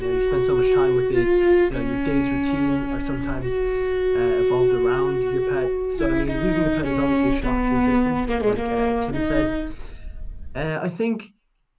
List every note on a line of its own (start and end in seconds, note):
0.00 1.13 F#4
1.13 1.70 F4
1.72 3.41 C#4
3.41 5.98 F#4
5.98 6.26 E4
6.27 6.83 D#4
6.83 7.41 C#4
7.43 8.28 B3
8.28 8.41 A#3
8.41 8.55 G#3
8.56 9.13 A#3
9.13 9.70 D#4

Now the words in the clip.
You know, you spend so much time with it. You know, your day's routine are sometimes uh, evolved around your pet. So, I mean, losing a pet is obviously a shock to the system, like uh, Tim said. Uh, I think,